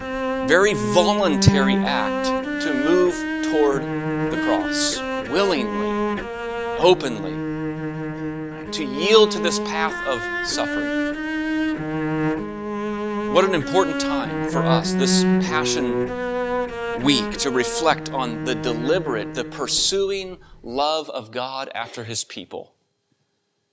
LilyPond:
\new Staff \with { instrumentName = "cello" } { \time 4/4 \tempo 4 = 97 c'4 gis4 g4 c'4 | d'4 dis'4 dis4 dis'8 d'8 | c'8 ais8 gis4 ais4 dis4~ | dis2 gis2 |
f'4 d'4 dis'4 dis4 | gis2 cis'4 dis8 e8 | fis4 b,4 b4 ais8 gis8 | ais4 dis2. | }